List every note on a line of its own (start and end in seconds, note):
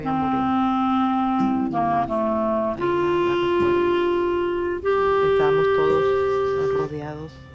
0.03 1.72 C4
1.72 2.06 A#3
2.07 2.76 A3
2.77 4.82 F4
4.82 6.88 G4